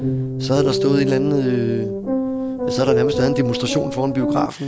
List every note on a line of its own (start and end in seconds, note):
0.00 0.54 C3
0.54 2.03 G3
2.06 2.58 C4
2.58 2.85 B3
2.85 3.12 A3
3.13 3.67 B3
3.68 4.20 C#4
4.20 4.46 D4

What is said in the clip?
Så havde der stået en eller anden... Øh, ja, så havde der nærmest været en demonstration foran biografen.